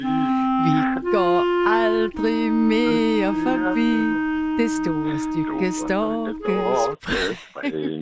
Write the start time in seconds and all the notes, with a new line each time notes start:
0.00 C4
1.02 F4
2.14 D#4
6.40 G#4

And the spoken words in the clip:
Vi går aldrig mere forbi det store stykke storkespring.